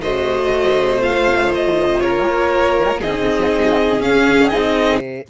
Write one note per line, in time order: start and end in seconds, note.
0.00 2.00 A3
0.00 1.00 F#4
0.00 2.02 C5
0.00 1.01 D#5
1.00 3.00 F4
1.00 1.52 F5
1.54 1.99 D#5
1.99 3.01 A#3
1.99 3.00 A#4
1.99 2.99 C#5
3.00 4.00 C4
3.00 4.01 D#4
3.00 5.00 G#4
3.00 4.01 D#5
4.00 4.50 C#4
4.00 4.51 C#4
4.00 4.48 F5
4.48 5.00 C4
4.48 5.00 D#4
4.48 4.98 D#5